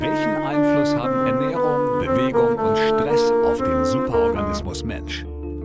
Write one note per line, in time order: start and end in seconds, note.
0.00 0.51 D#4
0.51 1.02 D4
1.02 1.53 C4
1.53 2.05 B3
2.05 2.31 C4
2.32 2.56 A#3
2.56 3.07 A3
3.08 3.58 A#3
3.58 4.09 C4
4.11 4.33 A#3
4.33 4.59 G#3